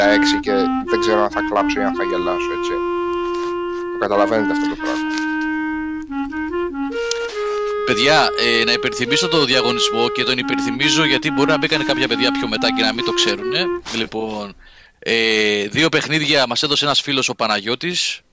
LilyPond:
\new Staff \with { instrumentName = "clarinet" } { \time 4/4 \tempo 4 = 139 d'4 c'4 f'4 dis'8 d'8 | c'8 f'2.~ f'8~ | f'4. dis'8 d'4 dis'4~ | dis'2 cis'8 dis'8 f'8 cis'8 |
ais'4 gis'2.~ | gis'4 ais'4 gis'2 | cis'4 dis'4 cis'4 dis'4 | cis'4 c'4 f'4 fis'8 f'8 | }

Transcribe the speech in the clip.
76 και δεν ξέρω αν θα κλάψω ή αν θα γελάσω, έτσι. Το καταλαβαίνετε αυτό το πράγμα. Παιδιά, ε, να υπενθυμίσω το διαγωνισμό και τον υπενθυμίζω γιατί μπορεί να μπήκαν κάποια παιδιά πιο μετά και να μην το ξέρουν. Λοιπόν, ε, δύο παιχνίδια μας έδωσε ένας φίλος ο Παναγιώτης.